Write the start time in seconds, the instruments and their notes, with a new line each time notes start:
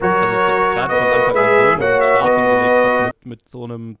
0.00 tuba F#3, trombone F#4, horn A#4, trumpet C#5
0.88 tuba B3, horn B4, trumpet D#5
1.10 tuba A#3
1.32 tuba G#3, trombone G#4, trumpet E5
1.78 tuba A#3, trombone F#4, horn C#5, trumpet F#5
2.00 trumpet E5
2.21 tuba B3, horn B4, trumpet D#5